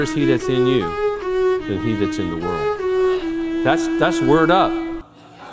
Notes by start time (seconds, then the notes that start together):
0.00 D#4
0.19 E4
0.41 F#4
0.80 G#4
1.21 F#4
1.59 D#4
2.41 G#4
2.79 F#4
3.21 E4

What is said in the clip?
is he that's in you than he that's in the world. That's, that's word up.